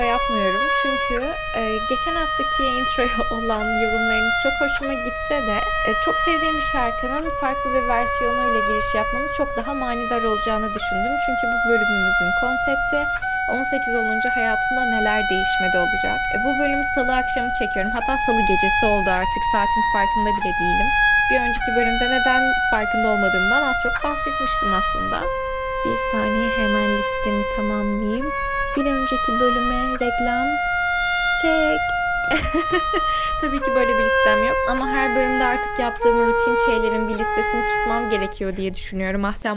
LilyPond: \new Staff \with { instrumentName = "oboe" } { \time 4/4 \tempo 4 = 50 cis''4 dis''2 f''4 | dis''2 cis''2 | dis''4 f''2 fis''4~ | fis''2. gis''4 |
ais''4 gis''4 fis''4 f''4 | dis''4 c''2~ c''8 cis''8 | dis''4 f''2 dis''4 | c''4 gis'4 ais'4 gis'4 | }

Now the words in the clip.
yapmıyorum. Çünkü e, geçen haftaki introya olan yorumlarınız çok hoşuma gitse de e, çok sevdiğim bir şarkının farklı bir versiyonuyla giriş yapmanın çok daha manidar olacağını düşündüm. Çünkü bu bölümümüzün konsepti 18 olunca hayatımda neler değişmedi olacak. E, bu bölümü salı akşamı çekiyorum. Hatta salı gecesi oldu artık saatin farkında bile değilim. Bir önceki bölümde neden farkında olmadığımdan az çok bahsetmiştim aslında. Bir saniye hemen listemi tamamlayayım. Bir önceki bölüme reklam çek. Tabii ki böyle bir listem yok. Ama her bölümde artık yaptığım rutin şeylerin bir listesini tutmam gerekiyor diye düşünüyorum. Ahsen